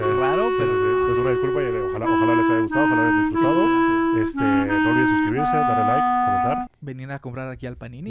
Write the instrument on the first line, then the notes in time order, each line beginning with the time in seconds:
clarinet
0.00 F#4
2.02 E4
2.68 D#4
3.31 E4
4.33 C#4
4.66 D#4
5.34 B3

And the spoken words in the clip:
raro, pero. no, Entonces no, una disculpa y eh, ojalá, ojalá les haya gustado, ojalá hayan disfrutado. ojalá, ojalá. Este, no olviden suscribirse, darle like, comentar, Venir a comprar aquí al Panini.